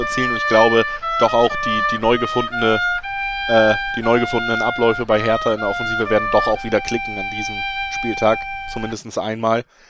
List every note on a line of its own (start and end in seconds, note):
0.00 0.99 D5
1.01 1.26 E5
1.27 1.49 D#5
1.49 2.00 D5
2.01 2.51 D#5
2.51 3.01 F5
3.02 4.02 G5
4.02 5.03 F5
5.08 5.57 D#5
5.57 6.04 F5
6.04 6.54 D5
6.54 8.94 G5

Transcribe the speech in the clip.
erzielen und ich glaube doch auch die, die neu gefundene äh, die neu gefundenen Abläufe bei Hertha in der Offensive werden doch auch wieder klicken an diesem Spieltag, zumindestens einmal.